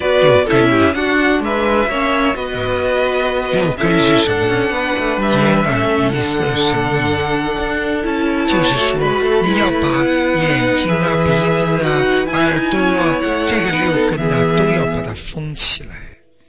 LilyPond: <<
  \new Staff \with { instrumentName = "violin" } { \time 4/4 \tempo 4 = 127 d''4 e''4 fis''4 e''4~ | e''4 dis''2. | e''4 fis''2 e''4~ | e''4 fis''2.~ |
fis''4 a''2 b''4~ | b''4 fis''2 e''4~ | e''4 fis''4 gis''2 | fis''2 e''2 | }
  \new Staff \with { instrumentName = "violin" } { \time 4/4 b'4 a'8 g'8 fis'4 b'4 | cis''4 b'2. | a'2 b'2 | a'1~ |
a'2 cis''4 b'8 a'8 | b'1~ | b'2. cis''4~ | cis''4 b'8 a'8 gis'2 | }
  \new Staff \with { instrumentName = "viola" } { \time 4/4 fis'4 e'4 d'2 | cis'4 fis'2. | e'4 d'2. | cis'4 d'2.~ |
d'4 e'4. fis'4. | e'2 dis'4 gis'4~ | gis'4 fis'4 e'2~ | e'4 dis'4 b2 | }
  \new Staff \with { instrumentName = "cello" } { \time 4/4 b4 cis'4 d'4 gis4 | ais4 b2. | cis'4 d'8 cis'8 b8 a8 g4 | a4 d2. |
d'4 cis'4 b8 a8 gis8 a8 | gis8 a8 b2 e4~ | e4 dis'4 e'8 dis'8 cis'8 b8 | a4 b4 e2 | }
>>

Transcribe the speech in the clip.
六根呐。啊，六根是什么呢？眼、耳、鼻、舌、身、意呀。就是说，你要把眼睛啊、鼻子啊、耳朵啊，这个六根呐，都要把它封起来。